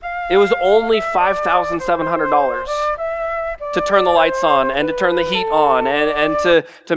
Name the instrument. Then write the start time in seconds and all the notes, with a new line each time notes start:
flute
0.02 F5
0.91 E5
1.18 D5
1.79 C5
2.67 D5
2.97 E5
3.60 D5
4.16 C5
4.78 B4
5.33 A4
5.94 D5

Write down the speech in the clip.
It was only $5,700 to turn the lights on and to turn the heat on and, and to, to